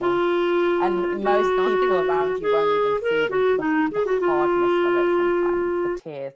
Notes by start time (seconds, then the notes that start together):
0.00 F4
1.22 F#4
2.40 G#4
3.01 A#4
3.29 F#4
3.58 D#4
3.91 G#4
4.05 F#4
4.20 F4